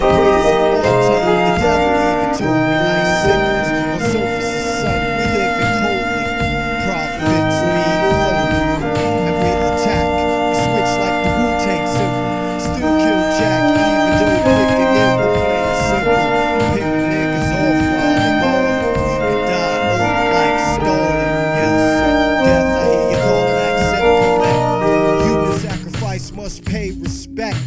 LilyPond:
<<
  \new Staff \with { instrumentName = "violin" } { \time 4/4 \tempo 4 = 75 dis''4 f''2 g''4~ | g''4 f''2.~ | f''4 g''2 f''4~ | f''1 |
g''2 gis''8 g''8 f''4~ | f''4 g''2. | f''2 g''2~ | g''4 f''4. dis''4. | }
  \new Staff \with { instrumentName = "saxophone" } { \time 4/4 g'4 c''8 gis'8 ais'2~ | ais'1~ | ais'1~ | ais'1~ |
ais'2 c''2 | ais'2. c''4~ | c''4 ais'2. | c''2 ais'2 | }
  \new Staff \with { instrumentName = "trombone" } { \time 4/4 dis'2 d'4 dis'4~ | dis'4 d'2.~ | d'4 dis'2 d'4~ | d'1 |
dis'1 | d'4 dis'2.~ | dis'4 d'4 dis'2~ | dis'2 d'4 g'4 | }
  \new Staff \with { instrumentName = "tuba" } { \time 4/4 c'8 ais8 gis8 f8 ais4 dis8 f8 | g8 dis8 ais2.~ | ais4 dis8 f8 g8 dis8 ais4~ | ais1 |
dis'4 d'4 c'4 gis4 | ais4 dis4 dis'8 d'8 c'8 ais8 | gis4 ais4 dis4 dis'8 d'8 | c'8 ais8 gis4 ais4 dis4 | }
>>